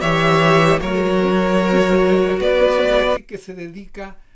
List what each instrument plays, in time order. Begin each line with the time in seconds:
0.00 cello E3, viola G4, violin C#5 E5
0.79 cello F#3, viola F#4, violin A#4 C#5
2.39 cello B3, violin B4 D5